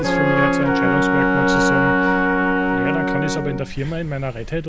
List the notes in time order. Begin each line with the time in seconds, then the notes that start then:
0.00 F3 C#4 G#4 C#5
0.64 F#4 A#4
0.81 F#3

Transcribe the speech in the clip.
das für mich halt so ein Entscheidungsmerkmal zu sagen, naja, dann kann ich es aber in der Firma, in meiner Red Hat